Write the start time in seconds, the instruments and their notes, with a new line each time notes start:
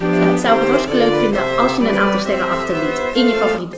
0.00 cello F3, viola B3, violin D4 G4
0.42 cello D#3, viola C4, violin G4 C5
0.87 cello D3, viola F4, violin A4 D5
1.11 violin B4
1.32 cello C3, viola G4, violin C5 E5
1.79 cello G3, violin B4 D5
2.24 cello C4, violin C5 E5
2.70 cello B3
3.14 cello A3, viola A4, violin F5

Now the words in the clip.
Uh, zou ik het hartstikke leuk vinden als je een aantal sterren achterliet in je favoriete